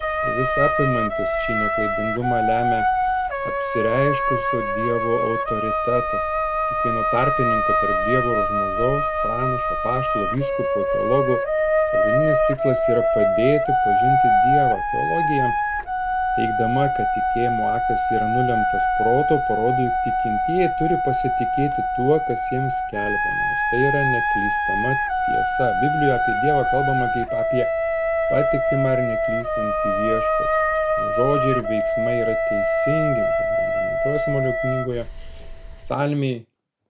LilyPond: \new Staff \with { instrumentName = "flute" } { \time 4/4 \tempo 4 = 55 dis''4 e''4 fis''4 cis''4~ | cis''4 dis''2.~ | dis''4. cis''4 dis''4 e''8~ | e''8 fis''4 gis''4 fis''4.~ |
fis''1~ | fis''4 gis''2 fis''4~ | fis''4 e''2 dis''4~ | dis''4 e''2. | }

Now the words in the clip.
ir vis apimantis šį neklaidingumą lemia apsireiškusio Dievo autoritetas. kiekvieno tarpininko tarp Dievo ir žmogaus, pranašo, paštalo, vyskupo, teologų, pagrindinis tikslas yra padėti pažinti Dievą. Teologija, teikdama, kad tikėjimo aktas yra nulemtas proto, parodo, jog tikintieji turi pasitikėti tuo, kas jiems skelbiama, nes tai yra neklystama tiesa. Biblijoje apie Dievą kalbama kaip apie patikimą ir neklystantį viešpatį. Žodžiai ir veiksmai yra teisingi, mes randame antrojo Samuelio knygoje, psalmiai,